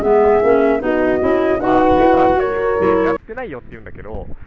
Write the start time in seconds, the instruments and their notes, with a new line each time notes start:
0.00 tuba G#3, clarinet B3, horn G#4, flute E5
0.43 tuba A#3, clarinet C#4
0.79 tuba B3, clarinet D#4, horn F#4, flute D#5
1.19 tuba C#4, clarinet E4
1.59 tuba D#4, clarinet F#4, horn B4, flute F#5
1.97 tuba E4
2.35 tuba F#4, horn A#4, flute C#5
2.77 tuba F#3, clarinet E4